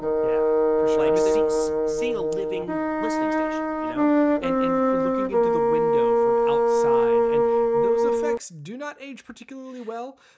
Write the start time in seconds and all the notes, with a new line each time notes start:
0.00 D#3
2.66 D#4
3.95 D4
4.41 C4
5.31 A#3